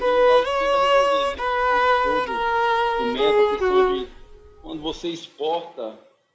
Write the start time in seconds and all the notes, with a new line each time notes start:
0.00 B4
0.45 C#5
1.37 B4
2.26 A#4
3.17 G#4
3.60 F#4